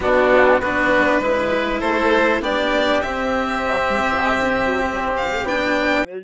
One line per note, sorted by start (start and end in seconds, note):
0.00 0.60 B2
0.00 0.61 B3
0.00 0.60 D4
0.00 0.61 F#4
0.60 1.20 B3
0.60 1.21 D4
0.60 1.21 F#4
0.60 1.80 B4
1.20 1.80 G#3
1.20 2.42 E4
1.20 1.80 B4
1.80 2.41 A3
1.80 2.40 A4
1.80 2.41 C5
2.41 3.01 B3
2.41 3.02 D4
2.41 6.05 G4
2.41 3.01 D5
3.01 5.43 C4
3.01 5.46 C4
3.01 5.13 E5
5.16 5.47 F5
5.43 6.04 B3
5.43 6.05 D4
5.43 6.05 G5